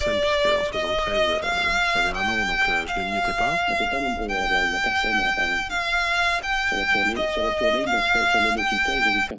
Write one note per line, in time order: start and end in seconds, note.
0.00 0.71 D5
0.72 1.42 D#5
1.42 2.13 F5
2.14 2.85 G5
2.87 4.28 F5
4.28 5.69 G5
5.69 6.41 F5
6.43 7.14 G5
7.16 7.86 D#5
7.86 8.56 F5
8.56 9.28 G5